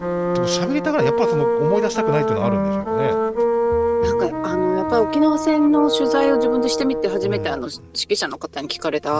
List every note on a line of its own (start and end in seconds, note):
0.00 0.94 F3
0.96 1.92 A#3
1.93 2.38 A3
2.38 2.84 G3
2.84 3.31 A3
3.34 4.29 A#3
4.29 5.70 D#4
5.70 7.61 D#3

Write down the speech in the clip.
でも喋りたがらないやっぱその思い出したくないっていうのはあるんでしょうかね。なんか、あの、やっぱり沖縄戦の取材を自分でしてみて、初めてうん。あの、指揮者の方に聞かれた、うん。